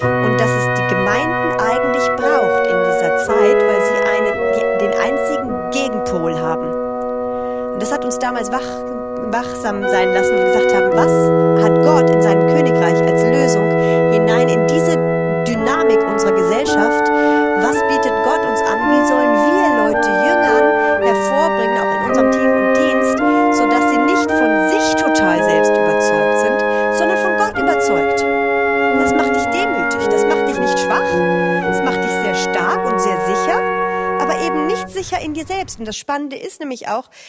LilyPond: <<
  \new Staff \with { instrumentName = "trumpet" } { \time 4/4 \tempo 4 = 55 dis''4. e''8 fis''4 e''4~ | e''4 dis''2.~ | dis''4 fis''4 e''2~ | e''2.~ e''16 fis''8.~ |
fis''16 a''2 g''4 ais''8.~ | ais''16 dis''4 f''4 g''4 gis''8.~ | gis''4~ gis''16 f''2~ f''16 fis''8 | gis''4 fis''4 cis''2 | }
  \new Staff \with { instrumentName = "horn" } { \time 4/4 b'2 cis''4 b'4 | cis''4 b'2.~ | b'4 fis'4 gis'2~ | gis'2~ gis'16 a'4.~ a'16~ |
a'4~ a'16 d''2~ d''8.~ | d''16 c''4 ais'2 c''8.~ | c''4~ c''16 gis'4.~ gis'16 ais'4 | b'4 ais'2. | }
  \new Staff \with { instrumentName = "trombone" } { \time 4/4 fis'2. gis'4 | fis'1~ | fis'4 b2.~ | b2~ b16 cis'4 d'8.~ |
d'16 e'4 f'4 d'4 g'8.~ | g'4~ g'16 f'4 dis'4.~ dis'16~ | dis'4~ dis'16 cis'2~ cis'8.~ | cis'2 fis'2 | }
  \new Staff \with { instrumentName = "tuba" } { \time 4/4 b,4 b4 ais4 gis4 | ais4 b2.~ | b2 e2~ | e2~ e16 a4 d'8.~ |
d'16 cis'4 d'4 ais8 a8 g8.~ | g16 c'4 d'4 dis'4 gis8.~ | gis4~ gis16 cis'4~ cis'16 c'8 ais8 gis8 | fis8 f8 fis2. | }
>>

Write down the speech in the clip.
und dass es die Gemeinden eigentlich braucht in dieser Zeit, weil sie einen, die, den einzigen Gegenpol haben. Und das hat uns damals wach, wachsam sein lassen, wo wir gesagt haben, was hat Gott in seinem Königreich als Lösung hinein in diese Dynamik unserer Gesellschaft. Was bietet Gott uns an? Wie sollen wir Leute Jüngern hervorbringen, auch in unserem Team und Dienst, so dass sie nicht von sich total selbst überzeugt sind, sondern von Gott überzeugt? Das macht dich demütig. Das macht dich nicht schwach. Es macht dich sehr stark und sehr sicher aber eben nicht sicher in dir selbst. Und das Spannende ist nämlich auch,